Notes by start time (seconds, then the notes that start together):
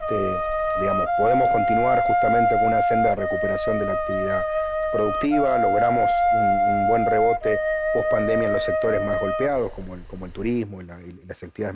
0.00 D#5
1.06 F5
3.16 D#5
5.30 F5
7.40 D#5